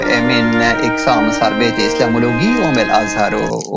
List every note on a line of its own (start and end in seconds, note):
0.00 0.70 D4
0.00 0.73 F4
0.00 1.40 A#4
0.00 0.72 F5
0.71 1.06 D#4
0.71 3.50 D#4
0.71 2.13 G5
1.09 1.41 D4
1.40 1.76 C4
1.40 3.49 C5
1.76 2.11 A#3
2.14 3.50 G#3
2.14 3.50 G#5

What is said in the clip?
eh, min examensarbete i islamologi om Al-Azhar och,